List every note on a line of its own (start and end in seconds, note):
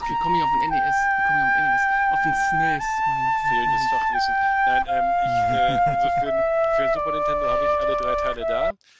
0.00 0.69 A#5
0.69 2.78 G5
2.78 4.14 A5
4.14 4.83 G5
4.86 6.25 F5
6.25 6.95 E5
6.95 8.34 D5
8.39 8.71 E5